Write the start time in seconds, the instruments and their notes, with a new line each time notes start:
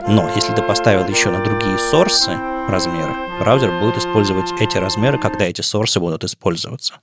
0.00 bassoon A3, clarinet F4, oboe C5, flute F5
1.09 bassoon A#3, oboe D5, flute G5
2.18 bassoon C4, clarinet E4, oboe C5
3.26 bassoon F3, flute A5
3.32 clarinet F4
4.92 clarinet D#4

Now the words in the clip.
Но если ты поставил еще на другие сорсы размеры. Браузер будет использовать эти размеры, когда эти сорсы будут использоваться.